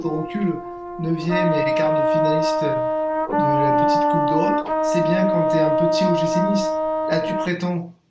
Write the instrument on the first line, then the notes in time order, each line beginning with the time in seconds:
trombone
0.00 F4
1.29 D#4
3.31 D4
4.67 D#4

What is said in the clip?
de recul, 9e et quart de finaliste de la petite Coupe d'Europe, c'est bien quand tu es un petit au GC Nice. Là, tu prétends